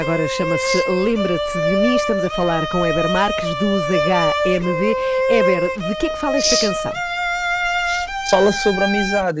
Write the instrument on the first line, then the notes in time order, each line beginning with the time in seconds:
violin
0.00 C5
1.15 D5
2.29 D#5
3.44 D5
4.62 C5
5.80 D#5
6.93 F5
8.07 G5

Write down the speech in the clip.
agora chama-se Lembra-te de mim. Estamos a falar com Eber Marques, dos HMB. Eber, de que é que fala esta canção? Fala sobre amizade,